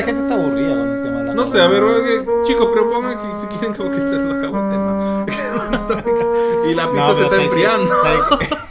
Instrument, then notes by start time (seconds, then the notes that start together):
bassoon
0.00 C#4
1.49 C4
2.25 A#3
3.00 G#3
3.76 C#4
4.51 G3
5.26 G#3
6.03 A#3
6.74 B3